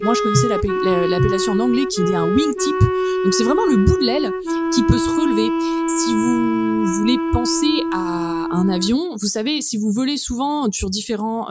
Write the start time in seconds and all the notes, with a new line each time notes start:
0.00 G#4
0.65 F#4
1.92 G#4
2.54 F#4
4.43 E4